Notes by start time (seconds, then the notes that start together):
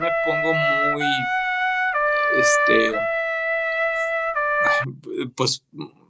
0.00 E5
0.99 F#5
1.93 D5
2.92 E5
4.34 D5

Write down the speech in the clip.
me pongo muy, este, pues